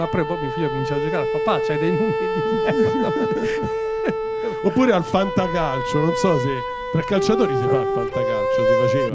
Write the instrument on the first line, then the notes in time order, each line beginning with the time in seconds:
violin
0.00 A4
5.17 B4
7.14 G4
8.11 C5